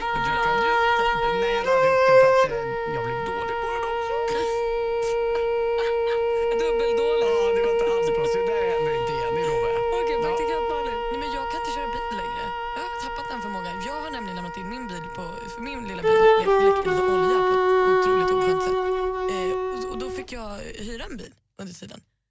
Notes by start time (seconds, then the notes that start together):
0.00 A#4
1.64 C5
2.49 A#4
16.01 A4
16.45 G4
16.85 F#4